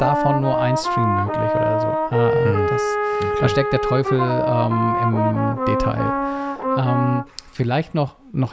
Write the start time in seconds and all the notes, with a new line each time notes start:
0.00 D4
0.42 D#4
0.83 F4
1.28 D#4
2.11 A#4
2.53 G#4
4.04 G4
4.17 F4
4.27 D#4
4.70 F4
5.15 D#4
5.34 C#4
5.55 C4
5.94 C#4
6.62 C4
6.83 C#4